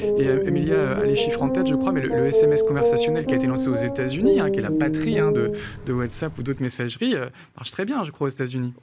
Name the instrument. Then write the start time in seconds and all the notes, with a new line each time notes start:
tuba
0.00 G#3
0.24 G3
0.46 F3
0.67 G3
0.95 G#3
1.16 A#3
1.39 C4
2.09 A#3
2.30 A3
2.77 A#3
3.26 C4
3.70 C#4
4.22 G3
4.64 D#3
5.10 G#3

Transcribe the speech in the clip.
Et Emilia euh, a les chiffres en tête, je crois, mais le, SMS conversationnel qui a été lancé aux États-Unis, hein, qui est la patrie hein, de, de, WhatsApp ou d'autres messageries, euh, marche très bien, je crois, aux États-Unis.